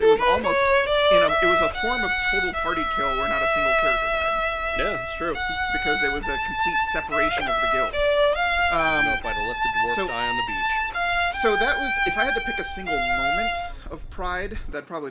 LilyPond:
\new Staff \with { instrumentName = "violin" } { \time 4/4 \tempo 4 = 140 a'8 b'8 cis''4 d''4 e''4 | fis''2 e''2~ | e''1~ | e''8 fis''2 a''4.~ |
a''8 e''8 f''16 g''16 e''4 d''4 f''8~ | f''8 g''4 a''2 ais''8~ | ais''8 a''4 f''4 g''4.~ | g''2 f''2 | }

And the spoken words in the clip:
It was almost in a it was a form of total party kill where not a single character died yeah, it's true. because it was a complete separation of the guild. I don't know if I'd have let the dwarf Um, so- die on the beach. So that was if I had to pick a single moment of pride, that'd probably